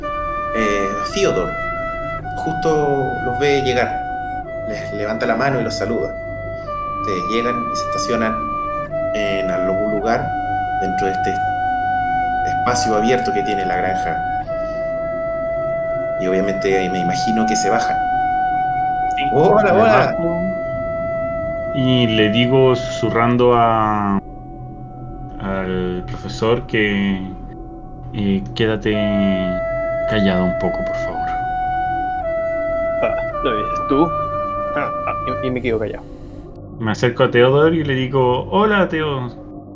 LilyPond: \new Staff \with { instrumentName = "flute" } { \time 4/4 \tempo 4 = 54 d''4 e''4 fis''2 | e''2 d''2 | e''4 fis''2.~ | fis''4 e''2 fis''4~ |
fis''2 e''2~ | e''4 fis''2.~ | fis''2 e''2 | fis''4 e''4 d''2 | }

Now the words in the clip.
Theodore justo los ve llegar. Les levanta la mano y los saluda. Ustedes llegan y se estacionan en algún lugar dentro de este espacio abierto que tiene la granja. Y obviamente me imagino que se bajan. hola, hola. Y le digo susurrando a al profesor que eh, quédate callado un poco, por favor. Ah, ¿Lo dices tú? Ah, ah, y, y me quedo callado. Me acerco a Teodor y le digo, hola Teo.